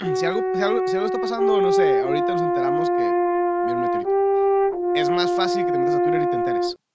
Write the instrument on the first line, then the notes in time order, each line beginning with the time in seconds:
horn
0.01 F#4
1.36 G4
2.03 F4
4.04 G4
4.72 F4